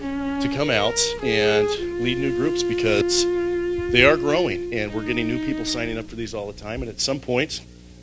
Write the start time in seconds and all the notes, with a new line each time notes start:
0.00 C#4
0.60 A#4
1.19 G#4
1.78 F4
4.87 D#4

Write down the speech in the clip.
to come out and lead new groups because they are growing and we're getting new people signing up for these all the time. And at some point,